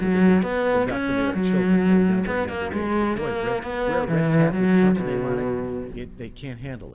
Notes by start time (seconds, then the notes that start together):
0.00 F#3
0.42 B3
0.90 C#4
1.34 F#3
2.26 B3
2.48 A#3
2.72 G#3
3.17 A#3
3.63 B3
4.08 E3
4.52 F#3
4.98 B2